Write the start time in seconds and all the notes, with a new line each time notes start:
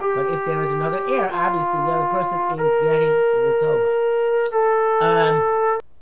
0.00 G4
1.29 F4
2.57 A#4
4.51 A4